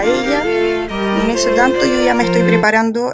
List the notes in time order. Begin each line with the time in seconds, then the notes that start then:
0.00 A#3 D4 F4 F5
0.23 D#4 G4
0.43 A3 F4 A4
0.87 G3 G4 A#4 D#5
1.29 A3 F4 C5
1.74 A#3 D5
1.99 A#4
2.20 F3 C5
2.44 A4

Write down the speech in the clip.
a ella. Y en ese tanto yo ya me estoy preparando